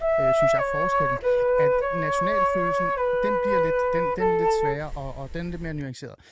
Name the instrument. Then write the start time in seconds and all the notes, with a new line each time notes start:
flute
0.00 E5
0.58 C#5
1.22 B4
1.81 C#5
2.97 B4
4.18 A4